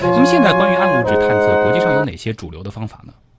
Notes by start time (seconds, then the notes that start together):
0.00 F3 F4 C#5 G#5
0.53 F#3
1.03 G#3 D#4 C5 F#5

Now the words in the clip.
那么现在关于暗物质探测，国际上有哪些主流的方法呢？